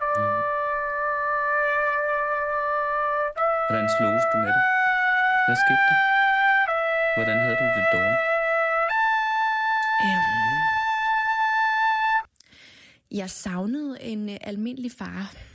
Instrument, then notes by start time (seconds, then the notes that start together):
trumpet
0.00 D5
3.36 E5
4.45 F#5
5.57 G5
6.67 E5
8.88 A5